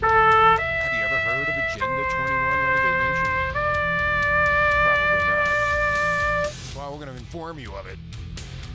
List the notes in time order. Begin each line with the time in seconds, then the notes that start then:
0.02 A4
0.58 E5
1.80 C5
3.53 D5